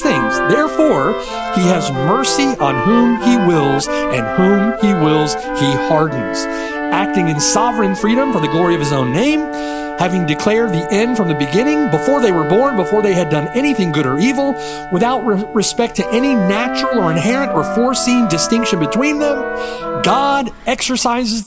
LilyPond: <<
  \new Staff \with { instrumentName = "flute" } { \time 4/4 \tempo 4 = 94 c''8 d''8 e''4 f''4 g''4 | a''4 g''4 d''8 e''4 fis''8~ | fis''8 g''4 e''4 fis''4 gis''8~ | gis''8 a''2 fis''4.~ |
fis''1~ | fis''1~ | fis''4 d''4 e''4 d''4 | e''8 d''8 cis''4 b'2 | }
  \new Staff \with { instrumentName = "oboe" } { \time 4/4 g'4 c''2. | d''8. c''16 b'8 c''8 d''8 g'4 c''8~ | c''8 b'4 a'2 b'8~ | b'8 cis''2 a'4.~ |
a'1~ | a'1~ | a'4 g'2~ g'8 f'8 | e'2 fis'4 e'4 | }
  \new Staff \with { instrumentName = "clarinet" } { \time 4/4 e'8 f'8 g'4 a'4 g'4 | f'8 g'8 f'8 e'8 d'8 c'8 g'8 a'8~ | a'8 d'4 e'4 d'4.~ | d'8 e'2 d'4.~ |
d'1~ | d'1~ | d'2 c'4 b4~ | b4 a2 gis4 | }
  \new Staff \with { instrumentName = "bassoon" } { \time 4/4 c4 c'8 b8 a8 g8 f8 e8 | d8 f8 g8 a8 b8 c'4 a8~ | a8 b4 cis'4 d'4 b8~ | b8 a2 d'4.~ |
d'8 d2.~ d8~ | d1~ | d4 b4 c'4 g4 | gis4 a4 dis4 e4 | }
>>